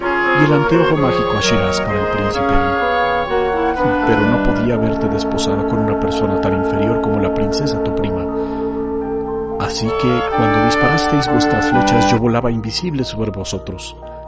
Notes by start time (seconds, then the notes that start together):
0.00 C#4 F4 G#4 C#5
0.24 C4
0.47 A#3 A#4
0.69 F#4 C5
0.93 F3 G#4 C#5
1.39 F#3 A#4 D#5
1.88 G#3 G#4 C5
2.33 C#4 C#5 F5
2.78 B3
3.26 A#3 F#4 F#5
3.52 E4
3.75 B3 D4 B4
4.00 A3
4.21 G3 E5
4.68 A3 C#4 A4
9.83 A4 C#5
10.05 F5
10.30 D4 D5 G5
10.78 F#5
11.24 D3 D4 A4
11.70 G3 B4 G5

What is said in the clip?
y el anteojo mágico a Shiraz para el príncipe Ali. Pero no podía haberte desposado con una persona tan inferior como la princesa tu prima. Así que cuando disparasteis vuestras flechas yo volaba invisible sobre vosotros.